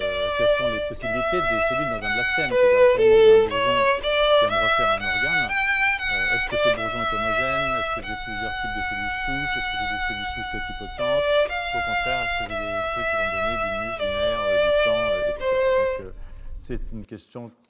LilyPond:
\new Staff \with { instrumentName = "violin" } { \time 4/4 \tempo 4 = 120 d''2 e''2 | fis''4 b'4 a'4 cis''4 | d''4 e''4 fis''4 g''4 | fis''4 d''8 e''2~ e''8 |
fis''1~ | fis''2 d''4 f''4~ | f''4 e''2. | d''2~ d''8. c''4~ c''16 | }